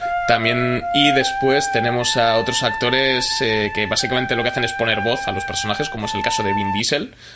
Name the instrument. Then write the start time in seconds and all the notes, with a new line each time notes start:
flute
0.00 F5
0.39 E5
0.80 F5
1.18 G5
1.98 A5
3.98 G5
6.01 A5